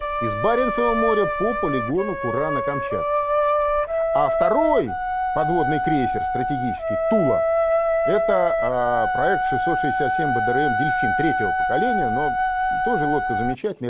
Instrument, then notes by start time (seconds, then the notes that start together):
flute
0.00 D5
1.97 C#5
2.89 D5
3.86 E5
4.85 F#5
6.77 E5
8.70 F#5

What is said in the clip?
из Баренцева моря по полигону Кура на Камчатке. А второй подводный крейсер стратегический «Тула»– это э, проект 667 БДРМ «Дельфин» третьего поколения, но тоже лодка замечательная,